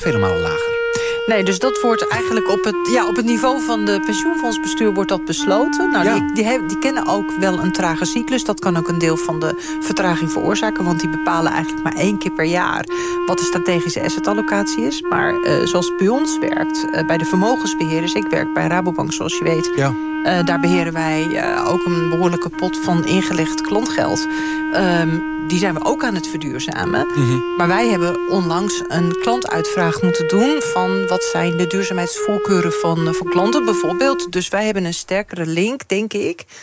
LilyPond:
\new Staff \with { instrumentName = "clarinet" } { \time 4/4 \tempo 4 = 56 ais'4. gis'8 fis'8 f'8 dis'4~ | dis'4 d'4 dis'2 | f'4 dis'2. | f'4 dis'4 f'4 dis'4~ |
dis'2 f'8 dis'8 cis'8 dis'8 | f'4 dis'2.~ | dis'4 f'2 fis'8 gis'8 | ais'2 gis'8. fis'16 f'4 | }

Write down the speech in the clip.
vele malen lager. Nee, dus dat wordt eigenlijk op het, ja, op het niveau van de pensioenfondsbestuur wordt dat besloten. Nou, ja. die, die, die, kennen ook wel een trage cyclus. Dat kan ook een deel van de vertraging veroorzaken. Want die bepalen eigenlijk maar één keer per jaar wat de strategische assetallocatie is. Maar uh, zoals het bij ons werkt, uh, bij de vermogensbeheerders, ik werk bij Rabobank zoals je weet. Ja. Uh, daar beheren wij uh, ook een behoorlijke pot van ingelegd klantgeld. Um, die zijn we ook aan het verduurzamen. Mm -hmm. Maar wij hebben onlangs een klantuitvraag moeten doen van wat zijn de duurzaamheidsvoorkeuren van, van klanten bijvoorbeeld. Dus wij hebben een sterkere link, denk ik,